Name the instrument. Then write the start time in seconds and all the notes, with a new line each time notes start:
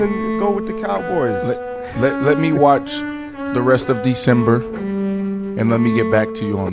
double bass
0.00 A3
0.97 B3
1.92 C#4
2.85 D4
3.32 C#4
3.82 B3
4.27 A3
4.76 G3
5.72 A3